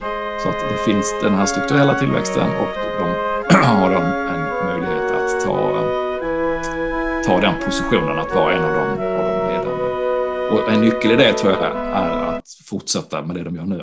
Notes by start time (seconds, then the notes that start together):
0.00 G#3 G#4 C5 D#5
1.36 C#4 C#5 F5
1.69 F#5
2.05 F#3 A#4 D#5
2.74 G#3 G#4 C5
3.41 C#4 C#5 F5
4.49 B3
4.80 A#3 F#4 F#5
5.50 B3 B4 D#5
6.20 E3 E4 G#5
6.90 E4
7.23 D#4
7.58 C#4 C#5
7.91 B3
8.28 A#3 F#4 F#5
8.96 F#3 A#4 E5
9.63 B3 B4 D#5
11.03 A3
11.71 G#3 B3 E5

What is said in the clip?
Så att det finns den här strukturella tillväxten och de har då en möjlighet att ta, ta den positionen att vara en av de, av de ledande. Och en nyckel i det tror jag är att fortsätta med det de gör nu,